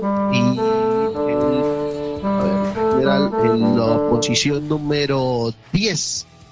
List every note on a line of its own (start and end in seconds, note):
0.00 0.55 G3
0.55 1.10 A3
1.13 2.21 D3
2.21 2.74 G3
2.74 3.01 A3
3.04 3.30 G3
3.30 3.58 A3
3.59 3.83 G2
3.83 4.38 D3